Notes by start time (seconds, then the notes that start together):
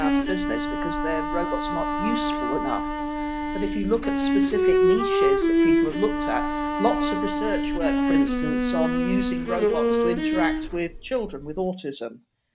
0.00 C#4
0.25 D4
4.02 C#4
4.51 F#4
4.98 G4
5.41 E4
5.93 D4
7.80 C#4
8.27 B3
9.46 A#3
9.58 G#3
9.70 A#3
10.17 D#4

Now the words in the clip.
out of business because their robots are not useful enough. But if you look at specific niches that people have looked at, lots of research work, for instance, on using robots to interact with children with autism.